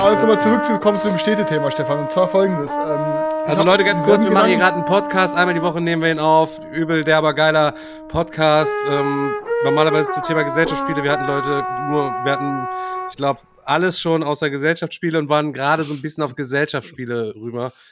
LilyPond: \new Staff \with { instrumentName = "trombone" } { \time 4/4 \tempo 4 = 146 d'2 dis'2~ | dis'2~ dis'8 d'8 dis'4~ | dis'4 d'2.~ | d'2 dis'2~ |
dis'1~ | dis'4 gis'2 ais'4 | gis'8 fis'8 e'4 cis'4 fis'4~ | fis'1 | }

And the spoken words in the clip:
aber jetzt nochmal zurückzukommen zu dem Städtethema, Stefan. Und zwar folgendes. Ähm, Also Leute, ganz kurz, wir machen hier gerade einen Podcast. Einmal die Woche nehmen wir ihn auf. Übel derber, geiler Podcast. Ähm, normalerweise zum Thema Gesellschaftsspiele. Wir hatten Leute nur, wir hatten, ich glaube, alles schon außer Gesellschaftsspiele und waren gerade so ein bisschen auf Gesellschaftsspiele rüber.